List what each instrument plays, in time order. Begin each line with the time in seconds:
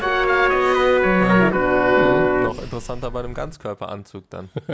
0.00 cello A#3, horn F#4, trumpet C#5, oboe F#5
0.27 oboe F5
0.49 cello B3, oboe D#5
0.74 trumpet B4
1.02 cello F#3, oboe C#5
1.28 trumpet A#4
1.39 horn E4
1.51 cello B2, horn D4, trumpet F#4, oboe B4